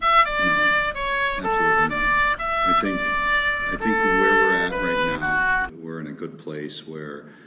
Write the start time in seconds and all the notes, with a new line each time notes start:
0.01 E5
0.24 D5
0.94 C#5
1.43 A4
1.89 D5
2.38 E5
2.84 D5
3.79 A4
4.71 B4
5.20 F#4